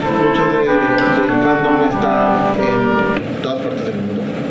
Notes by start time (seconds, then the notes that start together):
0.00 A3 E4 A4 C5
0.63 B3 D4 G4 B4
0.98 C4
1.27 D4 F#4 A4
1.62 D3 C4
1.90 G3 B3 D4 G4
2.54 G4 A#4 D5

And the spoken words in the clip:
muchos de, del fandom está en todas partes del mundo.